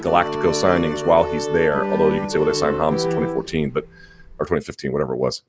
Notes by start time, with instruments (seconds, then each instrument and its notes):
0.00 cello D3, trombone A3, clarinet F#4, violin D5
1.14 trombone D4, violin A4
1.71 cello G3, clarinet G4, violin B4
2.27 cello D3, clarinet F#4, violin A4
2.57 trombone C4
2.85 cello E3, trombone B3, clarinet E4, violin G4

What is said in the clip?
Galactico signings while he's there. Although you could say, well, they signed James in 2014, but or 2015, whatever it was.